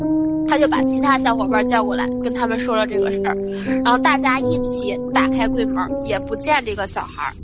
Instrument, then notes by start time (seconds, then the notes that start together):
tuba
0.00 D#4
0.75 C4
1.46 B3
2.91 G3
3.66 C4
4.39 B3
5.11 C4
5.88 C#4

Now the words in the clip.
他就把其他小伙伴叫过来，跟他们说了这个事儿，然后大家一起打开柜门，也不见这个小孩儿。